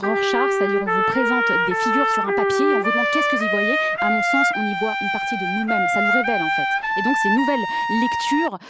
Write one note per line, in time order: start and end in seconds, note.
0.02 0.86 G4
0.86 1.13 A4
1.13 1.70 A#4
1.70 2.26 A4
2.27 2.83 G4
2.83 3.40 D5
3.40 3.96 D#5
3.97 4.53 F5
4.53 5.66 G5
5.67 6.24 F5
6.24 6.80 G5
6.82 7.37 A5
7.37 8.48 A#5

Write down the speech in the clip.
Rorschach, c'est-à-dire on vous présente des figures sur un papier et on vous demande qu'est-ce que vous y voyez. À mon sens, on y voit une partie de nous-mêmes. Ça nous révèle, en fait. Et donc, ces nouvelles lectures